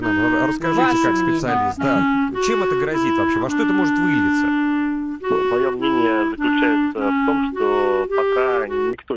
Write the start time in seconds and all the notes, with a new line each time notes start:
0.01 D#4
0.60 E4
1.44 B3
1.76 C#4
2.31 F#4
2.89 E4
3.46 D4
5.20 F#4
5.77 E4
6.35 D4
6.95 C#4
7.52 F#4
8.07 G4
8.66 F#4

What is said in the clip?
нам, расскажите Ваше как мнение. специалист, да. Чем это грозит вообще? Во что это может выльется? Ну, мое мнение заключается в том, что пока никто